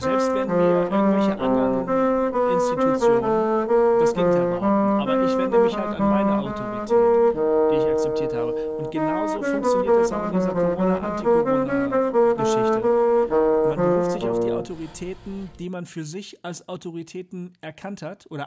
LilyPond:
\new Staff \with { instrumentName = "bassoon" } { \time 4/4 \tempo 4 = 131 c'4 f4 g4 c4 | c'4 b4 c'8 ais8 a4 | ais4 f4 g4 c'4 | ais8 gis8 g4 gis4 ais4 |
dis2.~ dis8 dis'8~ | dis'8 cis'8 b8 ais8 gis8 fis8 f8 fis8 | gis8 ais8 c'8 cis'8 c'8 ais8 a4 | ais4 dis4 f4 ais,4 | }